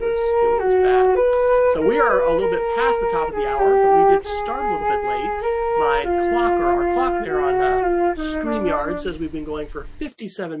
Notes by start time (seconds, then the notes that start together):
0.00 A#4
0.59 F#4
1.15 B4
1.80 A#4
2.09 B4
2.40 A#4
3.32 G#4
3.58 G4
4.25 G#4
5.42 A#4
6.03 F4
7.26 F#4
7.83 F4
8.16 D#4
8.45 D4